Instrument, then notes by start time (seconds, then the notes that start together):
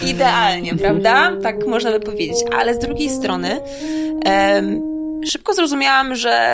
tuba
0.00 F3
0.77 G3
1.52 G#3
2.28 A#3
3.04 C4
3.43 C#4
3.79 D#4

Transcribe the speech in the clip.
Idealnie, prawda? Tak można by powiedzieć. Ale z drugiej strony, szybko zrozumiałam, że